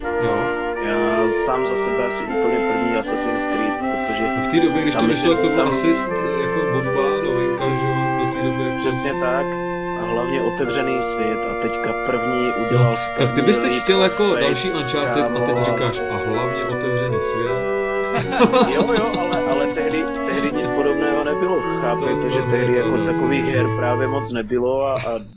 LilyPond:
<<
  \new Staff \with { instrumentName = "trumpet" } { \time 4/4 \tempo 4 = 79 ais'4 d''4 e''4 f''4 | d''4 e''4 g''4 f''8 e''8 | d''2 c''4 g''4 | a''2 f''2~ |
f''2. fis''4 | d''8 e''8 fis''8 e''8 d''8 cis''8 e''4 | fis''2~ fis''8 e''8 d''4 | cis''4 b'2 cis''4 | }
  \new Staff \with { instrumentName = "flute" } { \time 4/4 f'4 ais'2 a'4 | g'2. c''4~ | c''4 b'4 g'4 c''4~ | c''2 d''2~ |
d''2. cis''4 | b'4 cis''4 b'2 | ais'4 b'4 cis''4 fis'8 gis'8 | a'2 gis'4 a'4 | }
  \new Staff \with { instrumentName = "viola" } { \time 4/4 d'4 f'4 g'4 c'4 | d'4 c'4 d'4 c'4 | a'4 g'8 f'8 e'2 | f'1 |
ais'2. fis'4~ | fis'2. g'4 | cis'4 d'4 cis'4 d'8 e'8 | fis'2 e'2 | }
  \new Staff \with { instrumentName = "tuba" } { \time 4/4 ais4. a8 g4 a4 | b4 c'4 b4 a8 g8 | f4 g4 c4 c'4 | f2 ais2~ |
ais1 | b4 ais4 b8 a8 g4 | fis4 b4 ais4 b4 | fis8 e8 d8 b,8 e4 a,4 | }
>>